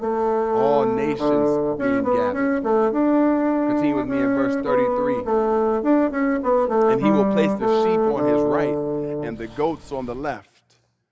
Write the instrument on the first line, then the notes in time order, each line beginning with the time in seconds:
bassoon
0.00 A3
1.18 D3
1.78 C#4
2.03 B3
2.32 C#4
2.63 A3
2.91 D4
4.07 C#4
4.64 B3
5.25 A3
5.82 D4
6.11 C#4
6.43 B3
6.68 A3
7.01 G3
7.59 A3
8.14 D3